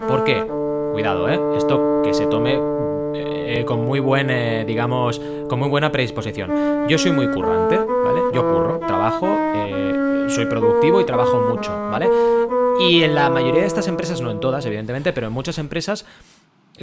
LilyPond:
\new Staff \with { instrumentName = "bassoon" } { \time 4/4 \tempo 4 = 130 a4 d2.~ | d1~ | d1~ | d2 d'4 cis'4 |
a4 b4 e4 e'4 | dis'4 cis'2 ais4 | b4 gis4 ais4 b4 | e1 | }